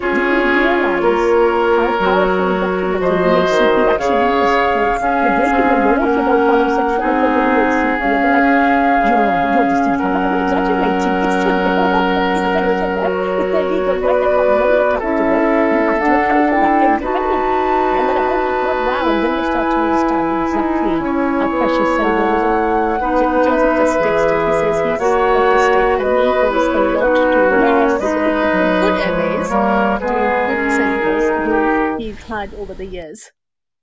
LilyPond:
<<
  \new Staff \with { instrumentName = "flute" } { \time 4/4 \tempo 4 = 60 cis''2. dis''4 | f''2 fis''2 | f''2 fis''2~ | fis''4 cis''4 d''4 e''4 |
fis''8 g''8 a''2 gis''4~ | gis''2 fis''4. e''8~ | e''4 fis''4 dis''8 cis''8 b'8 cis''8 | dis''4 cis''4 b'8 ais'4. | }
  \new Staff \with { instrumentName = "oboe" } { \time 4/4 gis'4 ais'2 c''4 | cis''4 gis'4 ais'4 gis'4~ | gis'2 ais'2~ | ais'2 b'4 a'4~ |
a'4 b'2.~ | b'4 cis''2 b'4~ | b'4 cis''4 b'4 fis'4 | b'4. ais'8 gis'4. g'8 | }
  \new Staff \with { instrumentName = "clarinet" } { \time 4/4 f'2 fis'2 | gis'4 cis'2 dis'4 | cis'1~ | cis'4 fis'2 e'4 |
d'8 e'8 fis'2 e'4~ | e'2. dis'4 | gis'4 fis'4. e'8 dis'8 cis'8 | dis'4 gis8 ais8 b8 cis'8 dis'4 | }
  \new Staff \with { instrumentName = "bassoon" } { \time 4/4 cis'4 ais4 fis4 f8 dis8 | cis4 cis'8 c'8 ais4 c'4 | cis'4 cis4 fis2~ | fis2 b4 cis'4 |
d'4 dis'2 e'4~ | e'8 dis'8 cis'8 b8 a4 b4 | e4 ais4 b4. ais8 | gis8 fis8 f8 g8 gis4 dis4 | }
>>